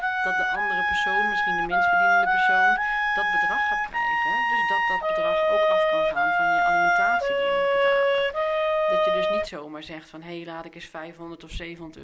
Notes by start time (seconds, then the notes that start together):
0.00 F#5
0.55 G#5
1.70 F5
2.24 F#5
2.77 G#5
3.92 A#5
5.01 D#5
6.14 F5
7.20 C#5
8.33 D#5